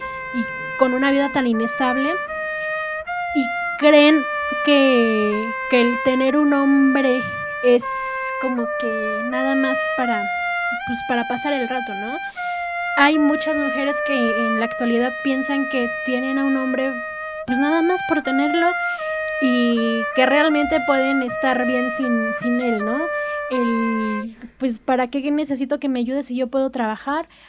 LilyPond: \new Staff \with { instrumentName = "trumpet" } { \time 4/4 \tempo 4 = 79 c''2 d''4 dis''4 | f''4 d''2 c''4~ | c''16 d''2 c''4 d''8.~ | d''16 dis''4 f''4 g''4.~ g''16~ |
g''16 f''4 dis''4 d''4 dis''8.~ | dis''2. g''4 | f''4 dis''4 d''8 dis''8 f''4 | dis''4 d''8 dis''16 f''16 d''4 c''4 | }